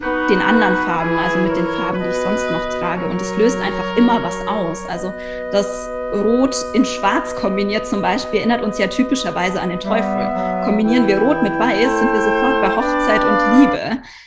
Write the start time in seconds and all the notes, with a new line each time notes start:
0.00 B3 D#4 F#4 B4
0.98 E3 E4 G#4
1.48 A#4 C#5
1.92 B2 F#4 B4 D#5
2.94 F#3 A#4 C#5
4.91 B3 B4 D#5
9.82 G3 B3 E5
10.33 F#3
10.82 E3 E4 G5
11.80 A3 C5
12.77 B3 D4 D5
13.27 F5